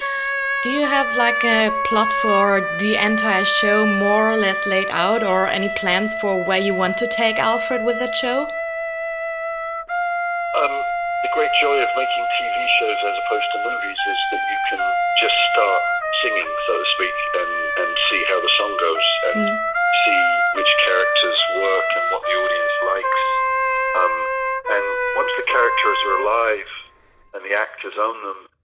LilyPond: \new Staff \with { instrumentName = "trumpet" } { \time 4/4 \tempo 4 = 73 cis''4 d''4 cis''4 d''4~ | d''2 e''2~ | e''1 | f''1~ |
f''4 g''4 f''4. dis''8 | d''2. e''4 | f''4 d''4 e''4 d''4 | c''2 b'4 c''4 | }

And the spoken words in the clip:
Do you have like a plot for the entire show more or less laid out, or any plans for where you want to take Alfred with that show? Um, the great joy of making TV shows as opposed to movies is that you can just start singing, so to speak, and, and see how the song goes and mm. see which characters work and what the audience likes. Um, and once the characters are alive and the actors own them,